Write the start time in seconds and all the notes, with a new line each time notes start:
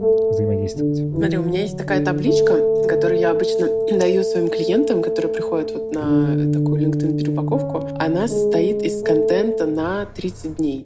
0.00 A3
0.75 D3
1.13 E3
1.50 F#3
1.87 D3
2.25 A3
6.02 D3
7.51 C#4
8.28 G#3
9.02 A3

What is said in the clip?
взаимодействовать. Смотри, у меня есть такая табличка, которую я обычно даю своим клиентам, которые приходят вот на такую LinkedIn переупаковку. Она состоит из контента на 30 дней.